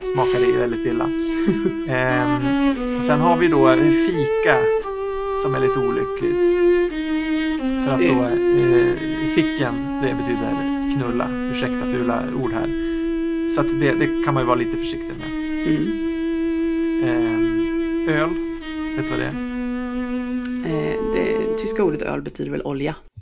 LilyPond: \new Staff \with { instrumentName = "viola" } { \time 4/4 \tempo 4 = 87 fis'4 e'2 d'8 cis'8 | b4 e'4 a'4 g'4~ | g'4 f'4 dis'4 c'4 | f'4 dis'4 cis'2 |
b2 e'2~ | e'2 dis'4 e'4~ | e'2. dis'4 | b2 a2 | }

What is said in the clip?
smakar det väldigt illa. Ehm, sen har vi då fika som är lite olyckligt. För att då eh, ficken, det betyder knulla, ursäkta fula ord här. Så att det, det kan man ju vara lite försiktig med. Mm. Ehm, öl, vet du vad det är? Eh, det tyska ordet öl betyder väl olja?